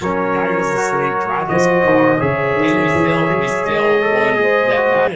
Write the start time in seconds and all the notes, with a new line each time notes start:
0.00 F#3 C#4 A#4 C#5
0.75 F#4
1.48 F3 C5 D#5
1.84 D#3
2.18 C#3 G#4 C#5 E5
2.55 D#3
2.94 E3
3.30 F#3
3.64 G#3 D#5
4.02 A4
4.36 G#4 C5
4.76 F#4